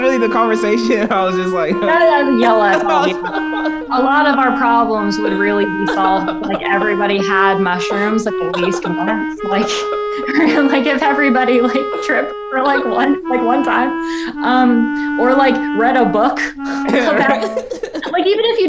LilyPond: \new Staff \with { instrumentName = "clarinet" } { \time 4/4 \tempo 4 = 109 f'2 fis'4 f'4~ | f'2 dis'4 cis'4~ | cis'4 dis'2. | f'4 g'4 gis'4 fis'8 f'8 |
dis'4 gis'2 ais'4 | gis'2. fis'4 | e'2 d'2~ | d'2 cis'4 a4 | }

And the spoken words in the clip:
really the conversation. I was just like, yell at a lot of our problems would really be solved like everybody had mushrooms like at least once. Like, like if everybody like tripped for like one like one time, um, or like read a book. About like even if you